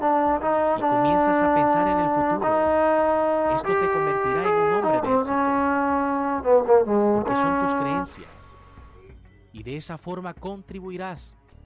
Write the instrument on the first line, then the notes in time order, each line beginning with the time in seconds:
trombone
0.00 D4
0.41 D#4
0.79 D4
2.43 D#4
3.64 G4
4.44 G#4
4.83 D#4
5.05 C4
5.25 C#4
6.43 B3
6.66 A#3
6.85 G#3
7.27 C#4